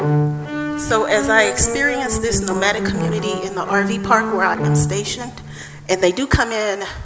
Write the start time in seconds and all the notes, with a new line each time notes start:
0.00 D3
0.44 D4
1.12 C#4
1.35 B3
1.62 A#3
1.81 B3
2.04 A3
2.27 G3
2.52 F#3
2.75 G3
2.95 E3
3.20 F#3
3.69 G3
4.10 A3
4.58 D3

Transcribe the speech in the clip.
So, as I experience this nomadic community in the RV park where I am stationed, and they do come in